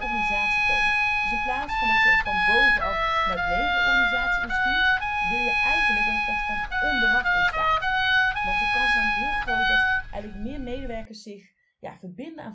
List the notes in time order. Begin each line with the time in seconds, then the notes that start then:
0.00 G#5
1.68 A5
2.25 G#5
2.80 E5
3.36 F5
4.48 F#5
5.00 G#5
6.70 F#5
7.24 F5
7.52 D#5
7.81 F#5
8.35 G#5
9.47 F#5